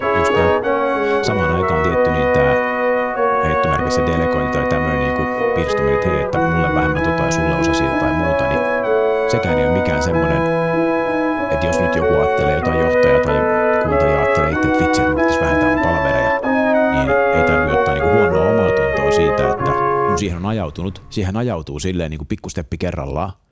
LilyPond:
<<
  \new Staff \with { instrumentName = "trumpet" } { \time 4/4 \tempo 4 = 95 cis''4 fis''4. e''8 dis''4~ | dis''4 cis''4 dis''2~ | dis''2 fis''4 gis''4~ | gis''2 fis''2 |
gis''2. fis''4 | dis''4 b'4 e''4 fis''4 | gis''4 a''4 gis''8 fis''8 f''4 | fis''8 f''8 dis''2 cis''4 | }
  \new Staff \with { instrumentName = "horn" } { \time 4/4 gis'4 cis''4 b'8 ais'8 b'4~ | b'4 cis''4 b'2~ | b'1~ | b'4 cis''2 b'4~ |
b'2 cis''2 | b'4 dis''4 cis''4 b'4~ | b'4 cis''4 dis''4 cis''4~ | cis''2~ cis''8 c''8 gis'4 | }
  \new Staff \with { instrumentName = "trombone" } { \time 4/4 e'8 dis'8 cis'4 fis'2~ | fis'1~ | fis'4 gis'4 fis'4 e'4~ | e'2. dis'4 |
e'2. fis'4~ | fis'8 b'8 a'4 gis'4 fis'4 | e'2 dis'4 gis'4 | fis'8 gis'8 ais'4 gis'8. fis'16 f'4 | }
  \new Staff \with { instrumentName = "tuba" } { \time 4/4 cis'8 b8 ais8 gis8 fis4 b4~ | b4 ais4 b2~ | b8 ais8 gis8 fis8 e8 dis8 e4 | e'8 dis'8 cis'8 b8 a4 b4 |
e4 e'8 dis'8 cis'8 b8 a4 | b2 cis'4 dis'4 | e'8 dis'8 cis'4 c'4 cis'8 b8 | ais8 gis8 fis4 gis4 cis4 | }
>>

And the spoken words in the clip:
Just näin. Samaan aikaan tietty niin tämä heittomerkissä delegointi tai tämmöinen niin pirstominen, että hei, että mulle vähemmän tota ja sulle osa siitä tai muuta, niin sekään ei ole mikään semmoinen, että jos nyt joku ajattelee jotain johtajaa tai kuuntelija ajattelee itse, että vitsi, että mun vähentää on palvereja, niin ei tarvitse ottaa niin kuin huonoa omaa tuntoa siitä, että kun siihen on ajautunut, siihen ajautuu silleen niin kuin pikkusteppi kerrallaan,